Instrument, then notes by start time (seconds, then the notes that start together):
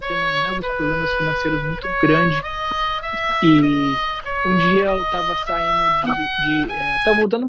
oboe
0.01 C#5
0.62 B4
1.82 C#5
2.42 D#5
3.02 E5
3.61 D#5
4.24 C#5
4.87 D#5
5.45 E5
6.05 F#5
6.68 G#5